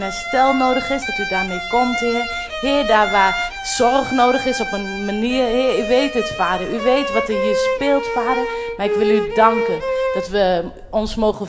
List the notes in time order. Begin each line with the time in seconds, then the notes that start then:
0.00 F5
1.01 G5
1.48 F5
2.49 D#5
3.01 F5
3.50 G5
5.29 D#5
6.78 C#5
7.30 C5
7.78 A#4
8.83 G#4
9.30 A#4
9.80 C5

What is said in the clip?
herstel nodig is, dat u daarmee komt, Heer. Heer, daar waar zorg nodig is op een manier, Heer, u weet het, Vader. U weet wat er hier speelt, Vader. Maar ik wil u danken dat we ons mogen